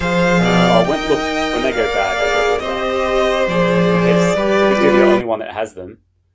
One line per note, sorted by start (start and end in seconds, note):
0.00 0.84 F3
0.00 0.87 G#4
0.00 0.41 C5
0.00 0.83 F5
0.44 0.87 D5
0.83 1.71 D#4
0.83 2.17 A#4
0.83 1.74 D#5
0.83 1.70 G5
1.71 2.60 A#3
1.71 2.62 D5
1.71 2.58 F5
2.17 2.61 G#4
2.59 3.47 C4
2.59 3.50 G4
2.59 4.34 C5
2.59 3.46 D#5
3.47 4.34 F3
3.47 4.37 G#4
3.47 5.21 D5
4.34 5.21 G3
4.34 4.76 G4
4.34 5.21 B4
4.76 5.20 F4